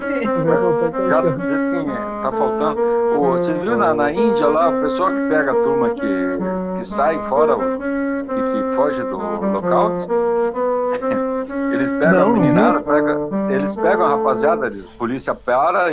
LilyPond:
\new Staff \with { instrumentName = "bassoon" } { \time 4/4 \tempo 4 = 131 cis'8 c'8 ais4 c'4 cis'4 | gis4 a4 ais4 f4 | ais,4 ais4 c'4 cis'4 | ais4 cis'4 fis4 gis4 |
ais8 c'8 cis'4 c'2 | gis8 g8 f4 ais4 b4 | c'4 cis'2 d'4 | d4 g4 a2 | }